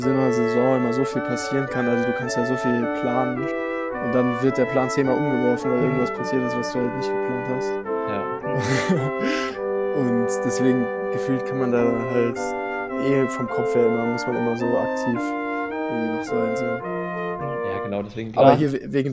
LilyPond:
<<
  \new Staff \with { instrumentName = "trumpet" } { \time 4/4 \tempo 4 = 107 e''2 fis''4 g''4 | a''4 fis''4 e''4 d''4 | e''4 fis''4 e''4 d''4 | b'2 a'4 d''4 |
e''4 d''2.~ | d''4 e''4 f''4 e''4 | f''4. g''8 a''4 f''4 | g''4 f''4 dis''4 d''4 | }
  \new Staff \with { instrumentName = "horn" } { \time 4/4 cis''2 d''2 | e''4 d''4 b'2 | a'1 | g'2 e'8 fis'8 g'4~ |
g'1~ | g'1 | a'4 ais'4 c''4 ais'4~ | ais'4 c''4 ais'8 a'8 ais'4 | }
  \new Staff \with { instrumentName = "trombone" } { \time 4/4 a'2. b'4 | a'2 g'4 fis'4 | e'4 d'4 cis'4 d'4~ | d'2 c'4 d'4 |
c'4 b2.~ | b4 c'4 d'4 c'4~ | c'4 d'4 dis'4 f'4 | dis'4 c'4 f'2 | }
  \new Staff \with { instrumentName = "tuba" } { \time 4/4 a2 d'8 cis'8 b4 | cis'4 d'4 e'4 b4 | cis'4 d'4 a8 g8 fis4 | g2 a4 b4 |
c'4 g2.~ | g4 c'4 b4 c'4 | a4 ais4 c'4 d'4 | dis'4 a4 f4 ais4 | }
>>